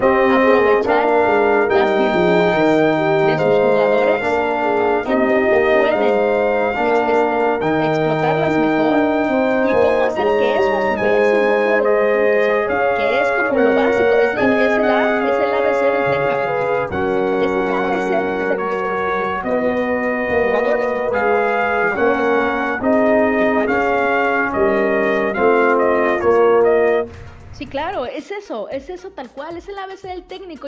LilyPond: <<
  \new Staff \with { instrumentName = "trumpet" } { \time 4/4 \tempo 4 = 71 dis''4 f''4 g''2 | f''2 dis''4 f''4~ | f''4 g''2~ g''8 gis''8 | ais''4 gis''4 dis''4 f''4 |
fis''4 gis''8 fis''8 f''2 | fis''2 cis''4 dis''4~ | dis''4 f''4 fis''4 dis''4 | f''4 dis''4 f''8 dis''8 cis''8 dis''8 | }
  \new Staff \with { instrumentName = "horn" } { \time 4/4 g'8 gis'8 ais'4. gis'8 ais'8 g'8 | c''4 ais'8 gis'8 g'4 c''4 | ais'2. c''4 | cis''4 c''2 cis''4~ |
cis''4 dis''4 cis''4. b'8 | ais'2. b'4~ | b'2 ais'4 gis'4~ | gis'4 ais'4 f'2 | }
  \new Staff \with { instrumentName = "trombone" } { \time 4/4 c'4 d'4 dis'2~ | dis'4 d'4 dis'2 | d'4 dis'2.~ | dis'2 gis'2 |
ais'4 gis'2. | cis'2 fis'2~ | fis'4 gis'4 cis'4 dis'4 | cis'2 c'4 ais4 | }
  \new Staff \with { instrumentName = "tuba" } { \time 4/4 c'4 ais8 gis8 g8 f8 dis4 | gis4 ais4 c'8 ais8 gis4 | ais4 dis4 dis'8 d'8 c'8 ais8 | gis8 g8 gis2 cis'4 |
c'8 ais8 c'4 cis'4 cis4 | fis2. b4 | ais4 gis4 ais4 c'4 | cis'4 g4 a4 ais4 | }
>>